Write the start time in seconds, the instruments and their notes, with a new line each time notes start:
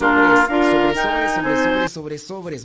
0.00 bassoon A#3, clarinet D4, oboe F4, flute A#4
0.46 bassoon D4, clarinet F4, oboe A#4, flute F5
0.93 clarinet D#4, bassoon D#4, flute G5
1.41 bassoon C4, oboe C5, flute G#5